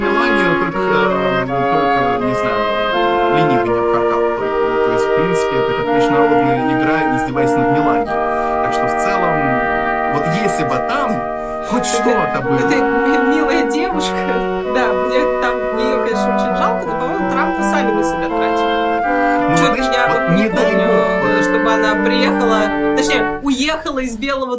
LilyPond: <<
  \new Staff \with { instrumentName = "flute" } { \time 4/4 \tempo 4 = 82 cis''4. dis''8 f''4 dis''4 | f''4 d''4 dis''2 | f''4 g''4 f''4 dis''4~ | dis''1~ |
dis''4 fis''2. | dis''2 e''4 g''4~ | g''4 f''2 e''4 | d''4 c''4 ais'4 a'4 | }
  \new Staff \with { instrumentName = "oboe" } { \time 4/4 gis'4 ais'8 c''8 cis''4 c''4~ | c''4 ais'2.~ | ais'2~ ais'8 gis'8 g'4~ | g'1 |
gis'4 fis'2 ais'4 | b'1~ | b'4 c''4 g'8 d''8 g'4 | a'2~ a'8 g'4 fis'8 | }
  \new Staff \with { instrumentName = "clarinet" } { \time 4/4 f'4 fis'4 gis'2 | f'2 g'2 | d'4 dis'4 d'4 ais4~ | ais1 |
b4 cis'2 fis'4~ | fis'2 b4 e'4~ | e'2 d'4 c'4 | a4 d'2. | }
  \new Staff \with { instrumentName = "bassoon" } { \time 4/4 cis'4 fis4 cis4 gis4 | a4 ais4 dis2 | ais4 dis'4 ais4 dis4~ | dis1 |
gis4 ais2 fis4 | b4. a8 g8 fis8 e8 fis8 | g8 e8 a4 b4 c'4 | fis2 g4 d4 | }
>>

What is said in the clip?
Меланию только, э, только, не знаю, ленивый не обхаркал. Только, то есть, в принципе, это как, знаешь, народная игра, издеваясь над Меланией. Так что в целом, вот если бы там хоть что-то было. Это милая девушка. Да, мне там ее, конечно, очень жалко, но, по-моему, Трампа сами на себя тратили. Ну, Что-то вот, я вот, не, не помню, бог, вот. чтобы она приехала, точнее, уехала из Белого